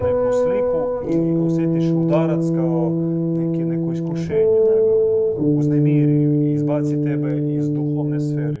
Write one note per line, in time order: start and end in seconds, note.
0.00 1.05 B3
1.05 4.27 E3
4.29 5.36 A3
5.38 8.56 D3